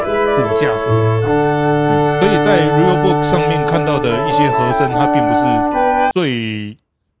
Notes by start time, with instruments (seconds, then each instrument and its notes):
0.00 tuba G#3, trombone E4, violin B4
0.07 flute E5
0.26 flute D5
0.43 tuba A3, violin A4, flute C#5
0.87 tuba A2
1.21 tuba D3, trombone D4, flute F#5
3.70 tuba D4
4.08 tuba C#4, trombone E4, flute A5
4.29 trombone D4
4.52 trombone E4
4.70 flute G5
4.88 trombone D4, tuba D4, flute F#5
5.71 tuba B3, violin B4, flute G5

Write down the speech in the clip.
骨架是什么。嗯，所以在 Real Book 上面看到的一些和声，它并不是 最